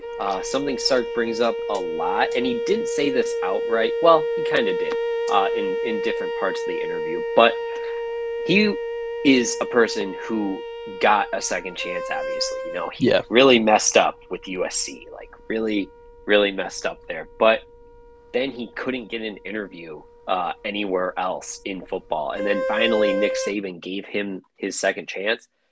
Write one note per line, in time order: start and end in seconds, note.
0.00 11.76 A#4
11.78 12.90 C5
12.90 22.32 A#4
22.35 23.53 C5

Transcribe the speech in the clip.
uh, something Sark brings up a lot, and he didn't say this outright. Well, he kind of did uh, in in different parts of the interview, but he is a person who got a second chance. Obviously, you know, he yeah. really messed up with USC, like really, really messed up there. But then he couldn't get an interview uh, anywhere else in football, and then finally Nick Saban gave him his second chance,